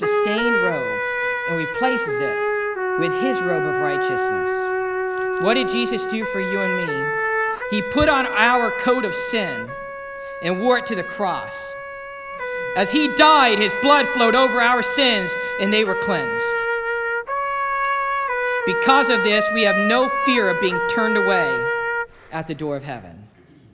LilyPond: \new Staff \with { instrumentName = "trumpet" } { \time 4/4 \tempo 4 = 87 gis'8 ais'8 b'4. ais'8 gis'4 | fis'1~ | fis'4 b'4 a'4 b'4~ | b'2 cis''2~ |
cis''2 b'2~ | b'2. ais'4~ | ais'4 cis''4. b'8 ais'4 | dis''4 cis''8 b'8 ais'2 | }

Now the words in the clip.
the stained robe and replaces it with his robe of righteousness. What did Jesus do for you and me? He put on our coat of sin and wore it to the cross. As he died, his blood flowed over our sins and they were cleansed. Because of this, we have no fear of being turned away at the door of heaven.